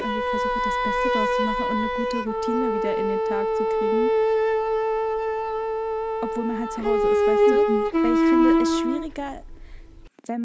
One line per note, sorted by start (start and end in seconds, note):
0.00 2.25 B4
2.25 6.78 A4
6.82 7.92 G#4
7.92 9.05 E4